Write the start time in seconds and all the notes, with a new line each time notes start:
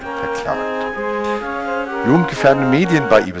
0.00 A#3 C#4 A#4 G5
0.44 C4 D#4 G#5
0.50 G#4
0.94 G#3 G#4 C5
1.40 C#4 C#5 F5
1.64 C5
1.84 G4 A#4 F#5
2.10 F4
2.33 C4 D#4 G#4 G#5
2.56 F5
2.79 A#3 C#4 A#4 F#5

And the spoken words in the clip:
verklagt. Jugendgefährdende Medien bei eBay.